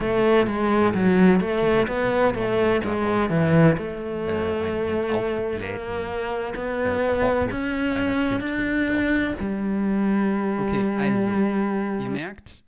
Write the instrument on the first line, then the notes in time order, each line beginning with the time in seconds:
cello
0.00 A3
0.46 G#3
0.94 F#3
1.40 A3
1.87 B3
2.34 A3
2.84 G#3
3.29 E3
3.77 A3
5.60 A#3
6.55 B3
7.50 C#4
8.40 D4
9.39 G3